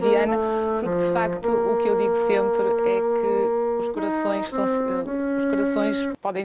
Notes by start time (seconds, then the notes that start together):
0.00 A#3
0.26 A3
0.84 F3
1.42 A#3
3.94 D#4
4.50 C4
5.05 C#4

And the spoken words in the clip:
Viana, porque, de facto, o que eu digo sempre é que os corações, são, eh, os corações podem